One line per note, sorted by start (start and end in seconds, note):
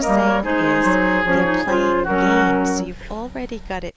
0.00 0.42 A#3
0.00 0.42 A#4
0.00 0.20 D#5
0.07 0.45 G3
0.23 0.43 C#5
0.43 0.84 G#3
0.43 1.24 D#4
0.43 2.03 G#4
0.43 1.24 C5
0.84 1.24 F#3
1.24 1.64 F3
1.24 1.43 C#4
1.24 1.64 C#5
1.43 1.63 D#4
1.64 2.04 C#3
1.64 2.07 F4
1.64 2.06 C5
2.03 2.89 F#3
2.03 2.88 C#4
2.03 2.84 F#4
2.03 2.87 A#4